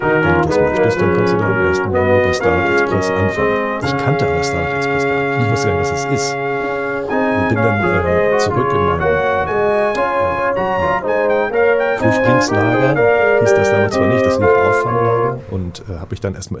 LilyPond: <<
  \new Staff \with { instrumentName = "trumpet" } { \time 4/4 \tempo 4 = 125 ais'4 b'2 ais'4 | dis''4 f''4 dis''2 | f''1~ | f''2~ f''8. gis''4 f''16~ |
f''8. dis''4 cis''4 fis''4 gis''16~ | gis''2 ais''4 gis''8 g''8 | f''8 g''8 gis''4 g''4 f''4 | g''4 dis''4 f''4 cis''4 | }
  \new Staff \with { instrumentName = "horn" } { \time 4/4 fis'8 f'8 dis'4 gis'4 fis'4~ | fis'4 f'4 ais'4 gis'4~ | gis'1~ | gis'1~ |
gis'16 cis''8 c''4 gis'4 cis''4 dis''16~ | dis''8. cis''2~ cis''16 c''4 | cis''4 c''4 ais'8 c''8 d''4~ | d''4 c''2 ais'4 | }
  \new Staff \with { instrumentName = "trombone" } { \time 4/4 dis'8 cis'8 b8 ais8 cis'2 | b4 cis'2 c'4 | cis'1~ | cis'2~ cis'8. dis'4 cis'16~ |
cis'16 gis'4 fis'8 f'4 fis'4~ fis'16~ | fis'8. f'4~ f'16 fis'8 f'8 dis'4 | ais'4 dis'8 f'8 g'8 gis'8 ais'4~ | ais'4 g'4 f'2 | }
  \new Staff \with { instrumentName = "tuba" } { \time 4/4 dis4 gis8 fis8 f4 fis4 | b4 ais8 gis8 fis4 gis4 | cis1~ | cis4.~ cis16 cis'4 c'4 cis'16~ |
cis'16 f8 gis4 cis4 ais4 gis16~ | gis8. cis'4~ cis'16 fis4 gis4 | ais4 c'8 d'8 dis'4 ais8 gis8 | g4 c'4 a4 ais4 | }
>>